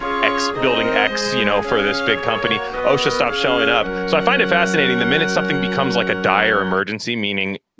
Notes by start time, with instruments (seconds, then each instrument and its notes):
0.00 cello C#4, trombone F4, clarinet G#4, oboe C#5
0.53 cello C4, trombone D#4, oboe D#5
0.80 clarinet A#4
1.06 cello G#3, trombone G#4, clarinet C5
1.64 cello C#4, clarinet C#5, oboe F5
2.15 cello A#3, oboe C#5
2.44 trombone F#4
2.72 cello B3, clarinet B4, oboe D#5
3.00 clarinet A#4
3.24 trombone C#4, cello C#4, clarinet G#4, oboe F5
3.82 cello F#3, clarinet A#4, oboe F#5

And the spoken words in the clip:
X, building X, you know, for this big company. OSHA stops showing up. So I find it fascinating. The minute something becomes like a dire emergency, meaning